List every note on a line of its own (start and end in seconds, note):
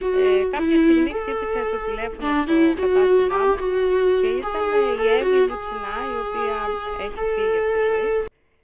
0.01 0.56 F#4
0.58 1.10 E4
1.10 2.20 A4
2.20 2.47 D4
2.47 2.74 E4
2.78 3.30 F#4
3.30 3.58 G4
3.58 4.41 F#4
4.42 4.97 G#4
4.98 5.21 A4
5.21 5.48 F#4
5.49 7.14 G#4
7.16 8.26 A4